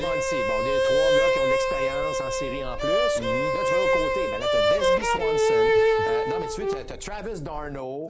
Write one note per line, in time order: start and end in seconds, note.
0.00 2.78 C5
2.78 3.18 D5
3.22 4.40 C5
4.40 4.79 D5
4.79 4.99 C5
5.01 5.19 A#4
5.19 6.59 A4
6.59 6.79 G4